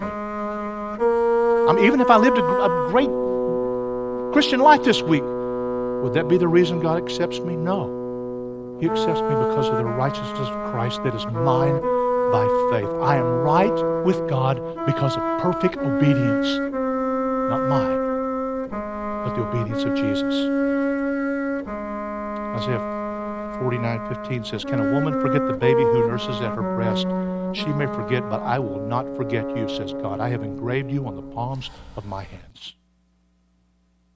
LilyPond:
\new Staff \with { instrumentName = "bassoon" } { \time 4/4 \tempo 4 = 61 gis4 ais4 b4 b,4~ | b,1~ | b,4 a4 gis4. e8 | b4 e2 e'4 |
cis'4 c'2 gis4 | cis'2 gis2~ | gis4 cis'8 c'8 ais8 gis8 fis4 | gis4 cis2. | }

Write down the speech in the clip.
me. I mean, even if I lived a, a great Christian life this week, would that be the reason God accepts me? No. He accepts me because of the righteousness of Christ that is mine by faith. I am right with God because of perfect obedience, not mine, but the obedience of Jesus. Isaiah 49 15 says, Can a woman forget the baby who nurses at her breast? She may forget, but I will not forget you, says God. I have engraved you on the palms of my hands.